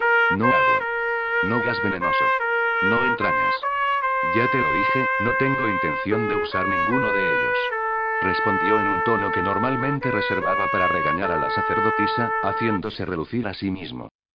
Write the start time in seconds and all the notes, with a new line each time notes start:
0.00 A#4
0.42 C5
0.79 A#4
2.00 C5
2.39 A#4
3.19 C5
3.61 C#5
4.01 C5
6.10 G#4
6.51 C#5
6.91 B4
7.70 A4
10.01 B4
10.40 C#5
11.23 A4